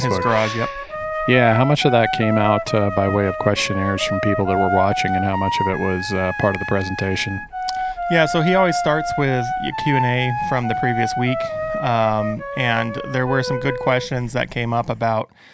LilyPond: \new Staff \with { instrumentName = "flute" } { \time 4/4 \tempo 4 = 136 b'4 cis''4 dis''4 e''4 | fis''4 e''4 dis''2 | cis''4 dis''4 f''4 fis''4 | ais''4 gis''2.~ |
gis''4 fis''4 f''2~ | f''4 fis''4 a''4 gis''4 | fis''4. e''8 dis''4 e''8 dis''8 | cis''2 b'2 | }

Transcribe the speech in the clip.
From his garage. Yep. Yeah, how much of that came out uh, by way of questionnaires from people that were watching, and how much of it was uh, part of the presentation? Yeah, so he always starts with Q and A from the previous week, um, and there were some good questions that came up about